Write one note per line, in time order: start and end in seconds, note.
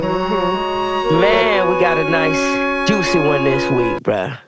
0.00 0.50 F#3
0.00 3.02 F#4
0.00 3.50 C#5
0.00 1.51 A#5
0.51 1.01 G#3
1.02 1.50 A#3
1.50 2.00 B3
1.50 3.99 G#5
2.02 3.02 C#4
3.02 3.99 C#3
3.02 3.99 F4
3.50 3.99 B4